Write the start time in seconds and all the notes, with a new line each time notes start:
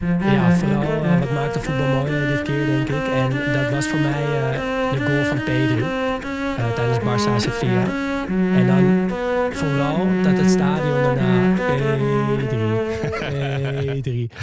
0.01 F3
0.21 G3
0.39 F3
0.61 G3
0.84 A3
1.03 F3
1.22 A#3
1.65 C4
2.08 D4
2.45 D#4
2.91 C4
3.31 D4
3.72 D#4
4.12 A#3
4.56 C4
4.97 D4
5.37 D#4
5.80 C4
6.22 C#4
6.60 A#3
7.01 G#3
7.46 A#3
7.65 F#3
7.86 C#4
8.27 F#3
9.09 B3
9.54 C#4
9.94 F#3
10.76 B3
11.19 F#3
11.57 B3
11.79 A3
11.98 G#3
12.41 A3